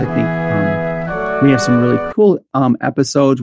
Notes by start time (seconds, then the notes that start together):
0.00 E3 B3 G#4
0.07 E5
1.05 F#3 A3 F#4 D5
1.58 G#3 B3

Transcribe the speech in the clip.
I think um, we have some really cool um, episodes.